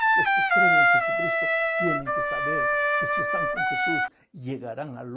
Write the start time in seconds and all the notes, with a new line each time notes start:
0.00 A5
0.25 G5
0.50 F5
1.01 E5
2.06 D5
3.56 F#5